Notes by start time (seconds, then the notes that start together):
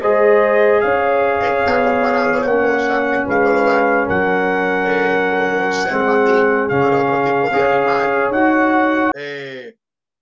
0.00 G#3 G#4 C5 D#5
0.81 C#4 C#5 F5
1.66 B3
2.44 A#3 C#4 F#5
3.26 G#3 B4 F5
4.06 F#3 A#4 F#5
5.89 G#3 C4 G#4
6.68 C#3 C#4 F5
7.51 C#4 G#4 C#5
8.30 D#4 F#4 F#5